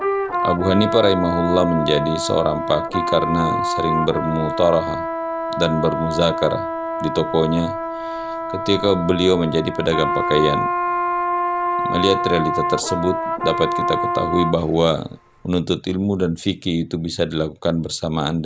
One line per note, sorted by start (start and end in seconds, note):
0.00 0.29 G4
0.31 0.59 F4
0.59 2.92 E4
2.92 4.08 F4
4.11 9.91 E4
9.91 12.82 F4
12.85 13.40 E4
13.40 14.57 F4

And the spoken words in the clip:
Abu Hanifah rahimahullah menjadi seorang paki karena sering bermutaraha dan bermuzakarah di tokonya ketika beliau menjadi pedagang pakaian. Melihat realita tersebut, dapat kita ketahui bahwa menuntut ilmu dan fikih itu bisa dilakukan bersamaan